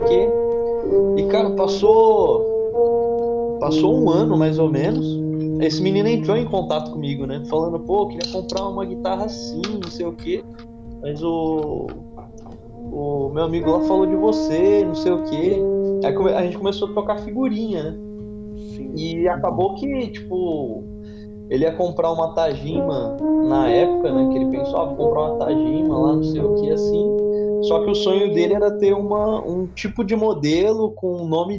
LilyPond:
\new Staff \with { instrumentName = "tuba" } { \time 4/4 \tempo 4 = 66 ais4 g4 a4 ais4 | dis2. ais4~ | ais1~ | ais2. dis'4~ |
dis'4 g4 gis2~ | gis1~ | gis4 cis'8 dis'8 f'8 c'8 cis'8 ais8 | dis'8 dis8 gis2. | }